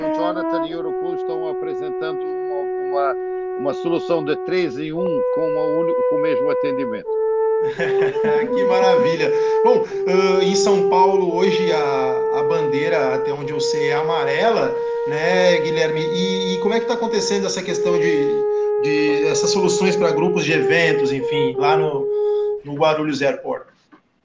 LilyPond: \new Staff \with { instrumentName = "horn" } { \time 4/4 \tempo 4 = 85 dis'8 e'8 fis'2.~ | fis'2. b'4~ | b'2 a'4 g'8 a'8 | b'4 a'4 g'2 |
a'2. ais'4~ | ais'1~ | ais'4 gis'2.~ | gis'4 g'8 gis'8 ais'8 g'8 gis'4 | }